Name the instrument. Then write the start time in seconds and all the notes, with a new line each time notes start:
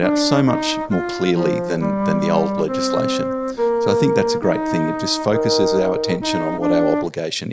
bassoon
0.00 D4
0.45 D#4
0.89 F4
1.34 F3
1.79 G3
2.66 C4
3.56 A#3
4.40 D#4
5.29 D#3
6.21 D#4
6.60 D4